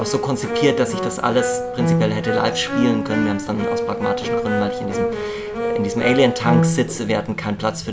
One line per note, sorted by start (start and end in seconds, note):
0.00 0.44 G#3
0.46 0.90 A#3
0.90 1.34 F#3
1.34 1.78 B3
1.78 2.22 E3
2.23 2.66 B3
2.66 3.08 C#4
3.08 3.53 D4
3.58 3.99 A#3
3.99 4.22 B3
4.23 4.45 A#3
4.45 4.89 B3
4.92 5.12 A#3
5.12 5.54 G#3
5.54 5.98 A#3
5.99 6.43 B3
6.44 6.88 E3